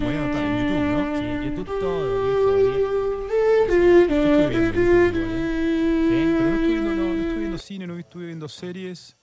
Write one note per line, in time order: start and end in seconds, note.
0.00 1.64 D4
1.66 3.29 G4
3.29 3.68 A4
3.68 4.08 F4
4.08 4.49 D4
4.52 4.73 E4
4.74 5.13 F4
5.13 7.59 E4